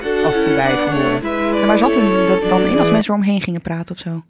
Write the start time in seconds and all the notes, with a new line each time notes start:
0.00 D4 F#4 A4 F#5
0.32 C#4 E4
0.62 B3 D4 D5
0.89 A3 C#5
1.21 G#3 E4 B4 E5
1.53 D5
1.81 A3 A4 C#5
2.11 C#4
2.40 F#3 D4 D5
2.71 E3 E4 G#4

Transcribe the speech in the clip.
af en toe bij verhoren. En waar zat het dat dan in als mensen eromheen gingen praten of zo?